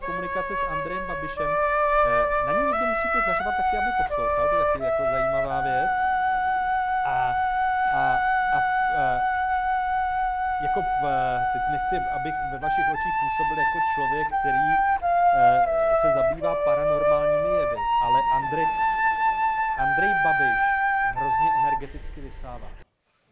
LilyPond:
\new Staff \with { instrumentName = "flute" } { \time 4/4 \tempo 4 = 88 cis''2 d''2 | e''4 fis''4 d''4 e''4 | fis''1~ | fis''1~ |
fis''2~ fis''8 g''8 a''4~ | a''4 g''4 f''4 e''4 | d''2 ais''4 a''4~ | a''4 g''2 a''4 | }